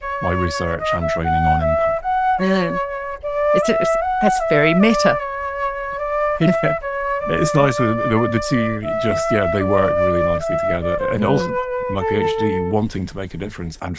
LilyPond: \new Staff \with { instrumentName = "flute" } { \time 4/4 \tempo 4 = 150 cis''2 dis''8 e''8 fis''4 | e''4 fis''4 cis''2 | d''4 e''4 fis''4 e''4 | d''4 cis''2 d''4 |
e''4 cis''4 d''2~ | d''2 e''2 | d''2 e''4 d''8 c''8 | b'2 a'2 | }